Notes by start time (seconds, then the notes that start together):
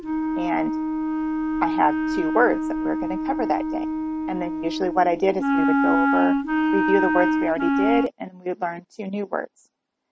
0.00 D#4
5.37 C#4
6.44 D#4
7.55 C#4